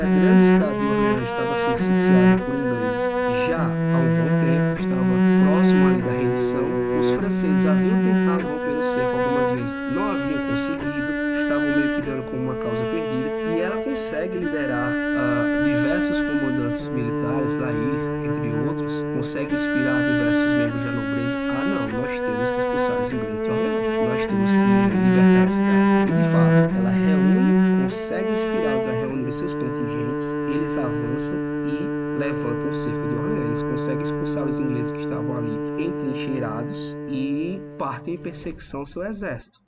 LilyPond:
\new Staff \with { instrumentName = "cello" } { \time 4/4 \tempo 4 = 50 fis8 gis8 ais8 fis8 b4 e4 | fis4 b,4 fis4 b4 | cis'4 d'4 a2 | d'2 d2~ |
d16 d'4 cis'4 b4 a8.~ | a16 g8 fis8 g8 e8 fis4 a8.~ | a16 d2.~ d8.~ | d1 | }